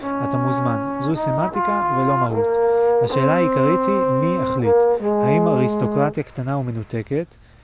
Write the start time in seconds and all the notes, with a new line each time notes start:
0.00 C#4
1.14 D#4
1.53 F4
2.32 A#3
3.10 C4
4.62 A#3
4.99 G#3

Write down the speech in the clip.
אתה מוזמן. זו סמנטיקה ולא מהות. השאלה העיקרית היא מי יחליט. האם אריסטוקרטיה קטנה ומנותקת,